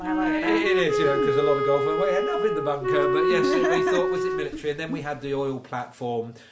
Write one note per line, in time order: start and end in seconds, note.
0.00 0.42 D#4
0.42 0.62 E4
0.62 0.83 F#4
0.85 2.81 G#4
2.81 4.49 F#4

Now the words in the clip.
I like that. It it is, you know, because a lot of golfers we end up in the bunker. But yes, we thought was it military, and then we had the oil platform.